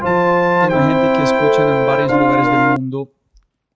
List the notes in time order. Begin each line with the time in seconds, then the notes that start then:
0.00 F3 F4 C5 A5
0.69 C4 E4 G5
1.38 A3
2.08 D4 F4 F5
2.43 A#4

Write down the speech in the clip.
tengo gente que escuchan en varios lugares del mundo.